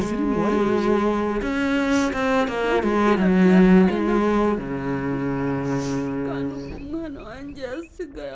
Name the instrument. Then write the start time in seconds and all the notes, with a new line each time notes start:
cello
0.00 G#3
1.41 C#4
2.13 C4
2.48 A#3
2.82 G#3
3.17 F#3
3.90 G#3
4.58 C#3